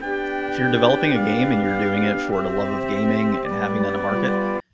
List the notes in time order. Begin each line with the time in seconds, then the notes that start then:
0.00 B3 D4 G4 G5
1.15 F5
2.31 C4 E5
3.44 G3 B3 D5
4.07 F4